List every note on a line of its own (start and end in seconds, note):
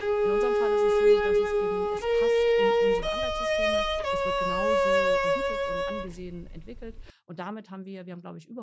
0.00 2.01 G#4
2.01 3.02 A#4
3.02 4.04 D#5
4.04 6.07 C#5